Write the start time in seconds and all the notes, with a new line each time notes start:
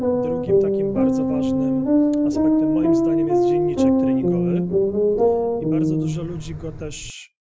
0.00 B3
0.47 G3
0.94 C4
1.85 D4
2.35 D#4
2.83 E4
3.28 F4
3.76 C4
4.22 F3
4.71 G3
4.92 G#3
5.17 A#3
5.61 D#3